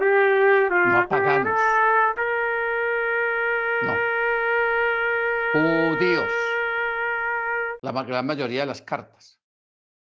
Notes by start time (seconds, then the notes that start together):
0.00 G4
0.70 F4
1.11 G4
1.44 A4
2.17 A#4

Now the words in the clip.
no a paganos. No. Judíos. La gran mayoría de las cartas.